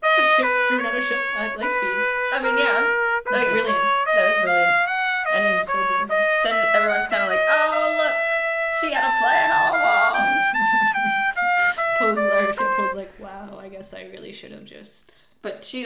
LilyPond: \new Staff \with { instrumentName = "trumpet" } { \time 4/4 \tempo 4 = 148 dis''4 b'4 cis''2 | b'2 ais'2 | b'4 cis''4 dis''4 f''4 | fis''4 dis''4 cis''4 dis''4 |
e''4 fis''8 e''8 dis''4 e''4~ | e''2 a''2 | f''4 g''4 a''4 g''4 | f''4 e''4 d''4 c''4 | }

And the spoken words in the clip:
a ship through another ship at light speed. I mean, yeah, like brilliant. That is brilliant. And So brilliant. then everyone's kind of like, "Oh, look, she had a plan all along." Pose or yeah, pose like, wow, I guess I really should have just but she